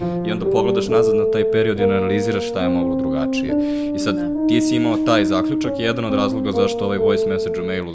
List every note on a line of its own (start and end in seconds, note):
0.00 0.42 F3
0.43 0.87 G3
0.88 1.75 A3
1.77 2.59 A#3
2.59 3.46 C4
3.48 4.34 D4
4.34 5.64 D#4
5.64 6.07 C#4
6.08 6.51 C4
6.53 6.96 A#3
6.96 7.83 A3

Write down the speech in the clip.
i onda pogledaš nazad na taj period i analiziraš šta je moglo drugačije. I sad, da. ti si imao taj zaključak, i jedan od razloga zašto ovaj voice message u mailu